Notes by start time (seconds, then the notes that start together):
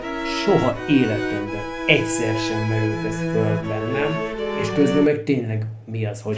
0.00 C#4 E4 A#4 E5
0.73 D#4 F#4 B4 F#5
1.44 E4 G#5
2.93 E3
3.62 A3 A4 C#5
4.35 G#3 F#4 D5
4.70 F#3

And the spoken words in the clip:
soha életemben egyszer sem merült ez föl bennem, és közben meg tényleg mi az, hogy